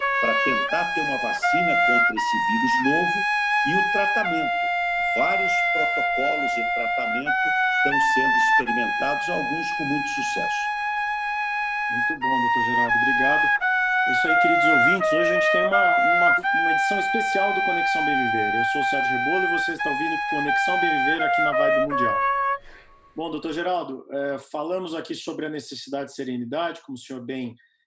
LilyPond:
\new Staff \with { instrumentName = "trumpet" } { \time 4/4 \tempo 4 = 85 cis''4 gis''4 f''4 ais''4 | gis''2 f''2~ | f''2~ f''16 fis''4 a''8.~ | a''16 gis''2.~ gis''8.~ |
gis''4~ gis''16 ais''4 gis''4 fis''8.~ | fis''16 f''4 dis''4 f''4 g''8.~ | g''1 | gis''4 g''4 f''8 dis''8 cis''4 | }